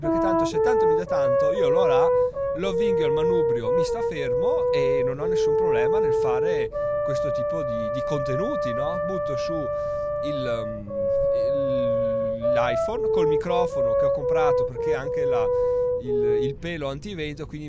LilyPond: \new Staff \with { instrumentName = "horn" } { \time 4/4 \tempo 4 = 116 e'4 a'4 cis''4 b'4~ | b'8 cis''8 ais'2 b'8 ais'8 | b'2 a'2~ | a'4 d''2.~ |
d''1~ | d''4 cis''2. | d''8 e''8 a'4 b'8 cis''4 b'8~ | b'8 ais'8 b'2 gis'4 | }